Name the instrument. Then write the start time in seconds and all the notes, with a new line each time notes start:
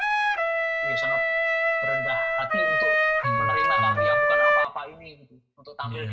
trumpet
0.00 G#5
0.36 E5
2.50 D#5
3.22 C#5
3.95 D5